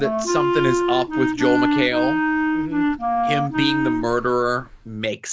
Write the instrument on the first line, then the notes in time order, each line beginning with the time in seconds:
clarinet
0.00 A3
0.25 F4
1.07 D#4
1.36 D4
1.89 D#4
2.68 D4
2.98 A#3
3.49 D#4